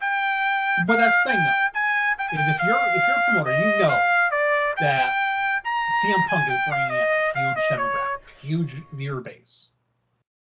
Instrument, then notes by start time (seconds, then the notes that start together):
trumpet
0.00 G5
0.87 F5
1.27 G5
1.73 G#5
2.18 G5
2.28 G#5
2.37 G5
2.58 F5
3.45 D#5
3.88 F5
4.30 D5
4.76 G5
5.64 A#5
6.28 G#5
6.49 G5
6.71 F5
6.89 D#5
7.34 F5
7.55 D#5
7.77 C#5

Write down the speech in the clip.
but that's the thing though, is if you're if you're a promoter, you know that CM Punk is bringing in a huge demographic, a huge viewer base.